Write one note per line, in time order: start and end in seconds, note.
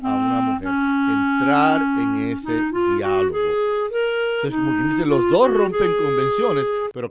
0.00 0.60 C4
0.61 2.41 C#4
2.42 2.71 D#4
2.71 3.01 F4
3.01 3.31 F#4
3.31 3.90 G#4
3.90 4.48 A#4
4.48 5.07 D#4
5.07 5.37 F4
5.41 5.70 F#4
5.70 6.90 G#4